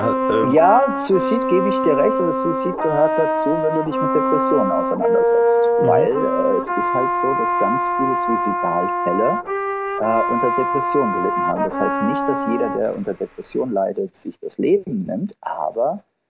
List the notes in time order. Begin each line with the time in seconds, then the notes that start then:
0.00 C4
0.58 C#4
1.11 C4
2.79 D#4
3.88 C4
4.99 A#3
6.13 C4
6.66 F4
9.46 G4
10.03 F4
11.55 D#4
11.70 C#4